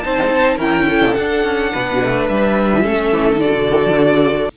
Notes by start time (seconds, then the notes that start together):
0.00 C4 D#4 C5 A5
0.56 C#4 E4 A#4 G5
0.88 A4
1.13 D4 F#5
1.44 C#4
1.72 B3 B4
2.02 A3
2.28 G3 E5
2.81 A3 C#4 A4
3.37 D3 F#4 D5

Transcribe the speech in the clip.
Halb zwei mittags. Das heißt, ihr cruist quasi ins Wochenende